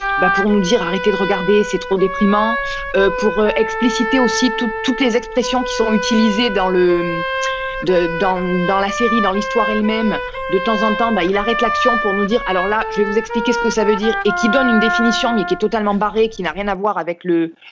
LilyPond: \new Staff \with { instrumentName = "oboe" } { \time 4/4 \tempo 4 = 122 g'4 b'2. | cis''2 b'4 a'4~ | a'2. b'4~ | b'2 c''2 |
b'4 c''4 d''4 c''4 | b'4 c''2 d''4~ | d''4 cis''4 a'4 ais'4 | a'8 g'8 f'2. | }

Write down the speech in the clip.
bah, pour nous dire arrêtez de regarder, c'est trop déprimant, euh, pour expliciter aussi tout- toutes les expressions qui sont utilisées dans le de, dans, dans la série, dans l'histoire elle-même. De temps en temps, bah, il arrête l'action pour nous dire alors là, je vais vous expliquer ce que ça veut dire et qui donne une définition mais qui est totalement barrée, qui n'a rien à voir avec le,